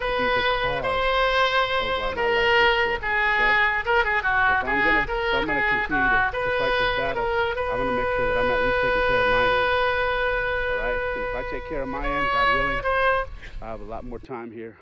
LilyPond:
\new Staff \with { instrumentName = "oboe" } { \time 4/4 \tempo 4 = 145 b'2 c''2~ | c''4~ c''16 ais'2 gis'8.~ | gis'4~ gis'16 ais'8 gis'8 fis'4 gis'8.~ | gis'16 ais'4 gis'4 fis'4 b'8.~ |
b'4~ b'16 ais'4 b'4.~ b'16~ | b'1~ | b'1~ | b'4 cis''2 c''4 | }